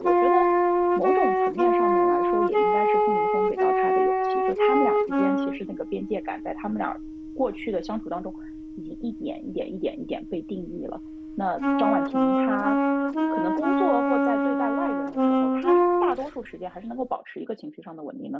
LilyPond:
\new Staff \with { instrumentName = "saxophone" } { \time 4/4 \tempo 4 = 119 f'2 fis'4 f'4~ | f'4 gis'2 fis'4~ | fis'4 gis'4 cis'4 dis'4~ | dis'1~ |
dis'1~ | dis'2. cis'4 | c'4 cis'4 dis'4 cis'4~ | cis'2 c'4 f'4 | }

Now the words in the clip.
我觉得某种层面上面来说，也应该是宋宁峰给到她的勇气，就他们俩之间其实那个边界感，在他们俩过去的相处当中，已经一点一点、一点一点被定义了。那张婉婷她。可能工作或在对待外人的时候，他大多数时间还是能够保持一个情绪上的稳定的。